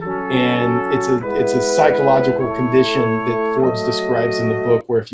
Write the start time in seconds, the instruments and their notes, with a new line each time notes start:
0.00 tuba F#3, trombone C#4, horn F#4, trumpet A4
1.20 tuba G#3, trombone B3, horn E4, trumpet B4
2.39 tuba A3, trumpet C#5
2.45 trombone A3
3.61 tuba F#3, horn F#4, trumpet D#5